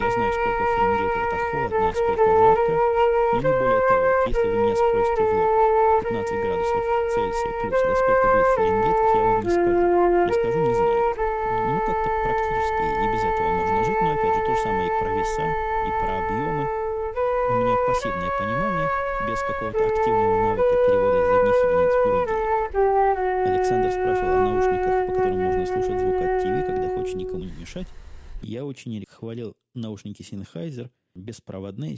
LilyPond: \new Staff \with { instrumentName = "flute" } { \time 4/4 \tempo 4 = 70 ais'2 a'16 ais'16 a'8 ais'4 | c''4 ais'4 a'4 ais'4~ | ais'4 c''4 a'4 f'4 | ais'4 a'2.~ |
a'1 | b'4 cis''2 a'4 | b'2 a'8 g'8 fis'4~ | fis'1 | }